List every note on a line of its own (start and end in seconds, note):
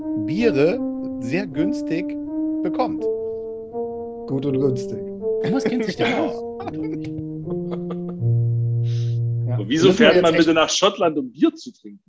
0.00 0.37 D#4
0.39 0.75 D4
0.75 1.49 C4
1.55 2.26 D4
2.26 2.98 D#4
2.98 3.72 A3
3.72 4.46 A#3
4.48 5.20 G3
5.20 5.94 A3
5.97 6.68 A#3
6.68 7.42 D#3
7.45 8.19 F3
8.19 9.67 A#2